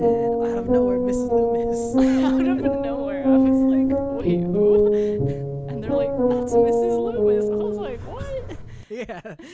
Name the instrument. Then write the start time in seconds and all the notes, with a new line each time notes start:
tuba
0.00 A#3
0.67 B3
1.28 A#3
1.92 C4
2.61 C#4
3.23 C4
3.89 C#4
4.25 F3
4.54 G#3
5.19 C#3
5.88 C#4
6.17 B3
6.50 A#3
7.15 G#3